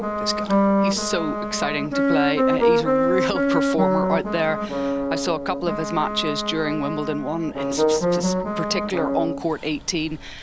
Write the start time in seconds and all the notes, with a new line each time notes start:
0.00 G#3
0.48 G3
0.95 G#3
1.90 C#4
2.35 C4
2.59 A#3
2.84 C4
3.33 C#4
3.76 F#3
4.23 G#3
4.68 C#3
5.66 G#3
7.53 C#3
7.76 D#3
8.00 F3
8.21 F#3
8.43 G#3
8.91 C#3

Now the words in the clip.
this guy? He's so exciting to play. Uh, he's a real performer out there. I saw a couple of his matches during Wimbledon, one in particular on court 18,